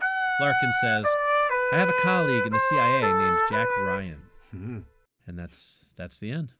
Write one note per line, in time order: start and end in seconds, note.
0.00 1.01 F#5
1.03 1.49 D5
1.49 2.50 B4
2.51 3.02 C5
3.02 3.51 A4
3.51 4.02 B4